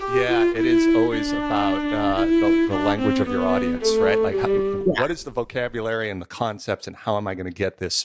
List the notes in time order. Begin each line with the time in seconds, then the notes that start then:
0.00 G4
0.28 F4
0.56 E4
1.11 D4
2.16 E4
2.71 D4
2.97 C4
3.25 B3
3.81 A3
4.31 G3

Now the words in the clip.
Yeah, it is always about uh, the the language of your audience, right? Like, how, yeah. what is the vocabulary and the concepts, and how am I going to get this